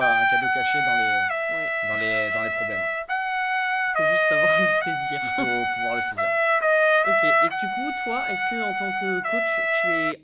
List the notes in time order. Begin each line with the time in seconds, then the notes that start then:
0.00 G5
0.42 F#5
1.29 E5
3.08 F#5
3.95 D#5
4.81 F#5
6.16 E5
6.61 D#5
7.04 E5
7.50 F#5
9.24 E5